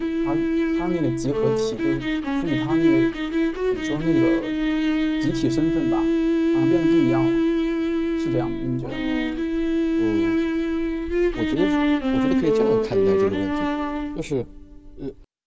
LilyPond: \new Staff \with { instrumentName = "viola" } { \time 4/4 \tempo 4 = 135 e'2. a4 | e'8 dis'8 cis'8 dis'8 e'4 dis'8 e'8 | fis'8 dis'8 e'4 dis'2 | e'1~ |
e'1 | dis'4 e'2.~ | e'4 f'8 dis'8 d'4 c'4 | a4 g4 d'2 | }